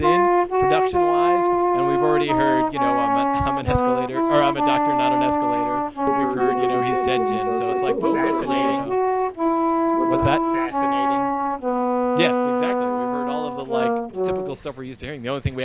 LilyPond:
\new Staff \with { instrumentName = "saxophone" } { \time 4/4 \tempo 4 = 132 f'4 fis'4 f'2~ | f'4 dis'4 cis'2 | b4 e'4 d'2~ | d'4 cis'4 fis'2~ |
fis'4. e'4 cis'4 fis'8~ | fis'8 e'2. cis'8~ | cis'4. b2~ b8~ | b2 ais4 fis4 | }